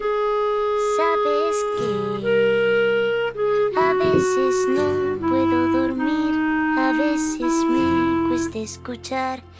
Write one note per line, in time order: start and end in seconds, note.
0.00 2.21 G#4
2.22 3.33 A#4
3.34 3.71 G#4
3.71 5.19 F#4
5.19 5.93 E4
5.95 7.38 D#4
7.38 8.49 E4